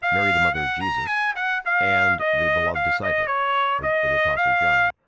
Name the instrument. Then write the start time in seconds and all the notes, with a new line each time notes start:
trumpet
0.01 F5
0.54 F#5
0.81 A#5
1.07 G#5
1.35 F#5
1.65 F5
2.19 D#5
2.74 F5
3.02 D#5
3.26 C#5
3.82 D#5
4.36 F5